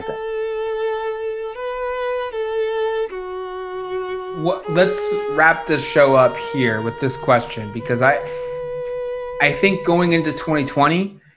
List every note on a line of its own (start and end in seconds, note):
0.00 1.55 A4
1.55 2.31 B4
2.31 3.09 A4
3.10 4.63 F#4
4.63 5.41 G#4
5.45 7.78 A#4
7.78 10.88 B4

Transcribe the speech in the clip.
think. What, let's wrap this show up here with this question because I I think going into 2020